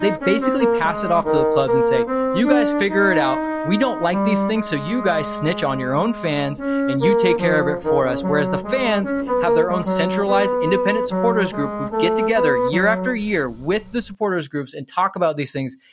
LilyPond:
\new Staff \with { instrumentName = "bassoon" } { \time 4/4 \tempo 4 = 146 dis'8 cis'8 c'8 ais8 gis4 dis4 | ais4 c'4 d'4 dis'4~ | dis'2 g4 gis4~ | gis1 |
cis'4 ais4 f4 dis8 cis8 | fis4 gis4 cis'8 b8 ais8 gis8 | fis4 b2 fis4 | gis4 a4 b4 fis4 | }